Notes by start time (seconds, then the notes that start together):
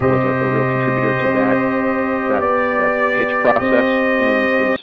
0.00 C3 G4 C5 D#5
1.20 C4
2.38 B3 D5
3.58 C4 C5 D#5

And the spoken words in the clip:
was a, a, real contributor to that that that pitch process, and is